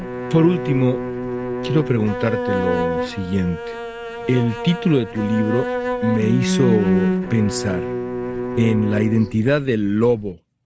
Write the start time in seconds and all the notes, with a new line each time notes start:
0.00 B2
2.06 B3
3.08 A#3
5.16 B3
6.19 F#3
7.26 B2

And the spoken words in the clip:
Por último, quiero preguntarte lo siguiente. El título de tu libro me hizo pensar en la identidad del lobo